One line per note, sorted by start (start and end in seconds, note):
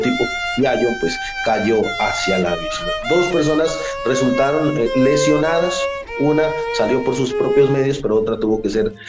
0.00 0.61 F5
0.62 1.82 G5
1.82 2.43 F5
2.46 3.04 D#5
3.04 3.31 F5
3.31 3.61 D#5
3.64 4.85 C#5
4.85 5.42 C5
5.42 6.03 C#5
6.07 7.27 A#4
7.27 7.88 G#4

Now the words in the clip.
tipo Yayo pues cayó hacia el abismo. Dos personas resultaron eh, lesionadas, Una salió por sus propios medios, pero otra tuvo que ser